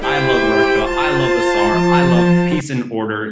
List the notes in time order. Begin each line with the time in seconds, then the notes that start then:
0.00 E4 G4 C5 G5
0.85 F4 A5
1.71 F3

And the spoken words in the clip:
I love Russia. I love the Tsar. I love peace and order.